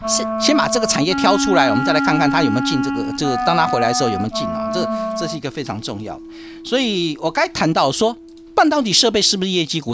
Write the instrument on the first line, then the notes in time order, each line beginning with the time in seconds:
clarinet
0.01 A3
1.07 C#4
3.20 B3
4.31 A3
5.38 E4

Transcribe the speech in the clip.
是先把这个产业挑出来，我们再来看看他有没有进这个这个。当他回来的时候有没有进啊？这这是一个非常重要。所以我该谈到说，半导体设备是不是业绩股？